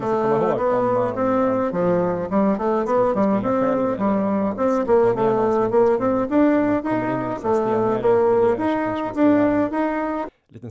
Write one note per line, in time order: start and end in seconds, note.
0.00 0.56 A3
0.56 1.14 B3
1.15 1.71 C4
1.71 2.29 F3
2.29 2.58 G3
2.58 2.85 A3
2.85 3.14 B3
3.14 3.42 G3
3.42 3.98 C4
3.98 4.55 G3
4.57 4.85 C4
4.86 5.14 A#3
5.14 5.70 A3
5.70 5.98 A#3
5.98 6.27 C4
6.29 6.83 D4
6.83 7.40 D#4
7.42 7.99 A3
8.01 8.57 A#3
8.57 9.14 D#4
9.15 9.70 D4
9.70 10.28 D#4